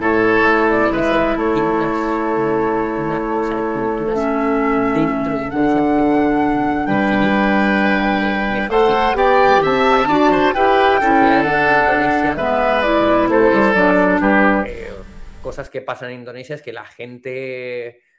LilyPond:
<<
  \new Staff \with { instrumentName = "flute" } { \time 4/4 \tempo 4 = 131 cis''4. d''8 e''4 cis''4~ | cis''1~ | cis''4 e''2. | fis''2. g''4~ |
g''2. fis''4 | g''4 a''2 g''4~ | g''4 fis''2 e''4 | d''4 c''4 d''4 b'4 | }
  \new Staff \with { instrumentName = "oboe" } { \time 4/4 a'2 b'4 a'4~ | a'1~ | a'1~ | a'2. b'4~ |
b'2. c''4 | d''4 e''4 d''8 c''8 b'4 | a'2. b'4~ | b'4 a'2 g'4 | }
  \new Staff \with { instrumentName = "clarinet" } { \time 4/4 e'1~ | e'1~ | e'4 cis'2. | d'1~ |
d'2. a'4 | g'2 fis'4 g'4 | e'4 d'2 b4 | e'2 d'2 | }
  \new Staff \with { instrumentName = "bassoon" } { \time 4/4 a,4 a4 gis4 a4~ | a1~ | a1 | d2. g4~ |
g2. a4 | b4 c'4 d'4 e'4 | cis'4 d'2 gis4~ | gis4 a8 g8 fis4 g4 | }
>>